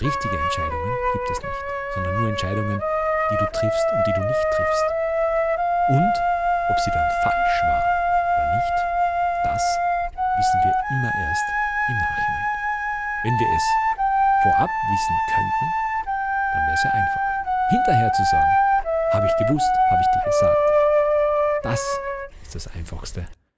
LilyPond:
\new Staff \with { instrumentName = "flute" } { \time 4/4 \tempo 4 = 86 cis''4 b'4 cis''2 | dis''4 e''4 dis''4 e''4 | f''1~ | f''2~ f''8 fis''4 gis''8~ |
gis''2. a''4 | g''4 a''2 g''4~ | g''4 fis''4 g''4 e''4 | fis''4 d''2 cis''4 | }